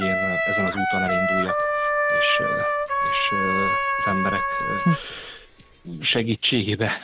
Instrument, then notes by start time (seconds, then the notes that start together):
trumpet
0.00 E5
0.76 F#5
1.08 E5
1.47 D5
2.88 C#5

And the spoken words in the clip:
én ezen az úton elinduljak, és, és az emberek uh, segítségébe